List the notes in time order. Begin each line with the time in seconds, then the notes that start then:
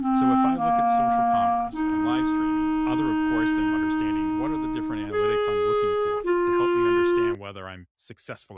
0.00 C4
0.56 A#3
1.72 D#4
5.09 G#4
6.24 F4